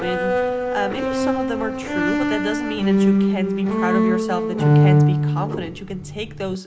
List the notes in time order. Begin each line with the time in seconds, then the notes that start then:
0.00 B3
0.93 C4
1.86 D4
2.77 G3
3.70 A3
4.59 D3